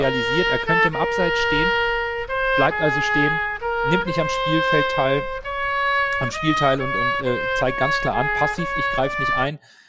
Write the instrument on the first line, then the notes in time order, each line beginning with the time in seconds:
oboe
0.01 A#4
0.66 A4
0.92 A#4
2.28 C5
2.69 G#4
3.61 A#4
4.05 C5
5.43 C#5
6.32 D#5
6.78 C#5
7.24 C5
7.65 C#5
8.12 G#4
8.57 C#5
9.02 D5